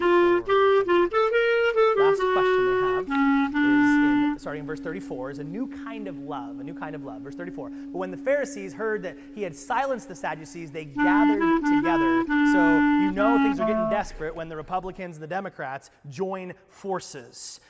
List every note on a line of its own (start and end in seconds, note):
0.00 0.42 F4
0.46 0.85 G4
0.85 1.07 F4
1.11 1.31 A4
1.31 1.74 A#4
1.74 1.95 A4
1.95 2.17 G4
2.17 3.05 F#4
3.06 3.50 C#4
3.51 4.35 D4
4.35 10.92 C#4
10.95 11.37 D4
11.37 11.59 E4
11.61 11.81 D4
11.81 12.25 E4
12.26 13.14 D4
13.14 13.56 C#4
13.56 14.00 A3